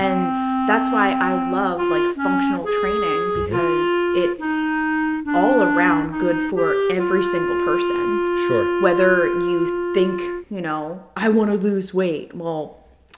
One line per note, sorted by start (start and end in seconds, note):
0.00 1.74 C4
1.75 2.14 F4
2.14 2.57 C#4
2.63 3.49 G#4
3.49 4.36 F4
4.37 5.23 D#4
5.23 6.08 D4
6.08 6.51 D#4
6.53 6.96 G4
6.96 10.43 F4